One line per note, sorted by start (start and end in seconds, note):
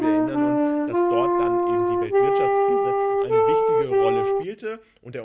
0.00 0.29 D#4
0.31 0.89 D4
0.89 2.07 F4
2.09 3.26 G4
3.26 3.85 A4
3.86 4.44 G4